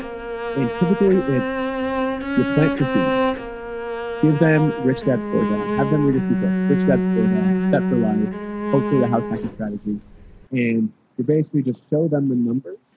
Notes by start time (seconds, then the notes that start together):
0.00 A#3
1.12 C4
2.21 C#4
2.80 C4
3.37 A#3
5.01 G#3
6.16 F#3
8.31 G#3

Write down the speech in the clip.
And typically, it's you plant the seed, give them Rich Dad Poor Dad, have them read a few books, Rich Dad Poor Dad, Set for Life, hopefully the house hacking strategy, and you basically just show them the numbers